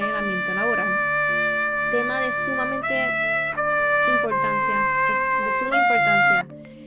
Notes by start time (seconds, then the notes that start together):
0.00 D5
2.82 E5
3.56 D5
4.30 C5
5.71 F5